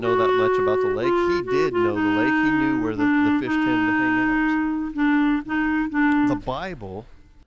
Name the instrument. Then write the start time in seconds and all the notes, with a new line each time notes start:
clarinet
0.00 F#4
0.99 F4
1.44 F#4
1.71 F4
1.92 D#4
2.95 D4
3.43 D#4
4.93 D4
5.45 D#4
5.89 D4